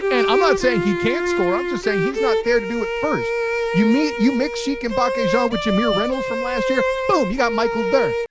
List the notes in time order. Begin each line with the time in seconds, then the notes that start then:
0.00 G4
0.60 F4
1.83 G4
2.14 A4
2.43 A#4
4.89 C5
5.51 D5
6.11 C5
7.36 A#4